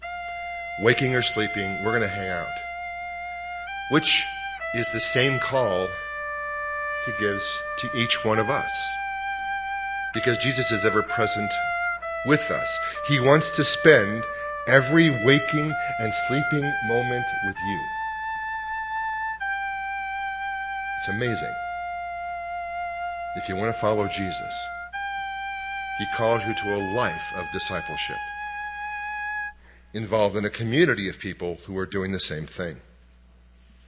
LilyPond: \new Staff \with { instrumentName = "trumpet" } { \time 4/4 \tempo 4 = 65 f''1 | g''4 e''4 d''2~ | d''4 g''2 e''4 | f''4 e''4 d''2 |
e''4 f''4 g''4 a''4~ | a''4 g''2 f''4~ | f''2. g''4~ | g''4 gis''2. | }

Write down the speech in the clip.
Waking or sleeping, we're going to hang out which is the same call he gives to each one of us. Because Jesus is ever present with us. He wants to spend every waking and sleeping moment with you. It's amazing. If you want to follow Jesus, he calls you to a life of discipleship, involved in a community of people who are doing the same thing